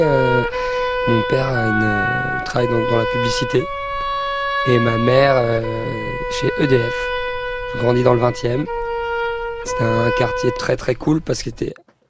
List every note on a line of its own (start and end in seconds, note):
0.00 0.51 A#4
0.51 1.52 B4
1.52 2.53 F#4
2.57 3.57 B4
3.57 5.61 C#5
5.62 8.65 B4
8.65 9.66 A#4
9.66 10.67 B4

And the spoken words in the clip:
Euh, mon père a une, il travaille dans, la publicité et ma mère chez EDF. Je grandis dans le 20e. C'était un quartier très très cool parce qu'il était